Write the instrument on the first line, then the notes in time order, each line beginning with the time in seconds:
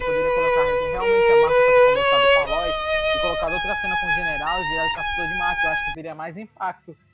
violin
0.00 B4
1.00 A#4
1.48 B4
1.95 C#5
2.46 D#5
3.47 G#5
4.46 A#5
4.97 G#5